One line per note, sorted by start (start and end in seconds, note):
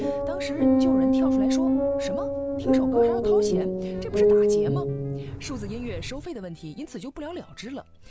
0.00 0.58 C#4
0.59 1.74 C4
1.74 2.62 C#4
2.66 2.93 C4
2.93 3.22 A#3
3.22 3.49 G#3
3.49 4.08 F#3
4.13 4.66 G#3
4.66 5.24 C#3